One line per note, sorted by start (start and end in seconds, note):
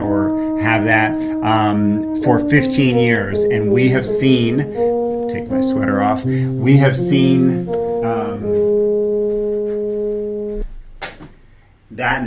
0.00 2.20 D#4
2.23 2.55 D4
2.55 2.91 C4
2.91 3.28 A#3
3.31 3.66 G#3
3.66 4.02 G3
4.05 4.74 G#3
4.74 5.47 A#3
5.49 6.23 C4
6.23 6.96 C3
6.96 7.67 F3
7.67 8.40 A#3
8.41 10.61 G#3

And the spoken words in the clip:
or have that, um, for 15 years, and we have seen. Take my sweater off. We have seen. Um, that